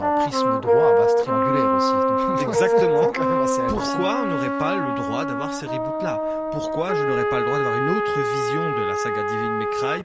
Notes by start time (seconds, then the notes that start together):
0.00 D4
0.31 C4
0.65 A#3
1.25 C4
2.50 A#3
3.13 C4
3.78 C#4
5.64 D#4
6.87 G#4